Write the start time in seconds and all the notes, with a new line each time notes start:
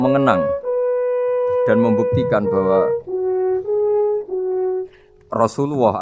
0.00 C#5
0.63 B4
2.42 A#4
3.07 F#4
3.64 G#4
4.28 F#4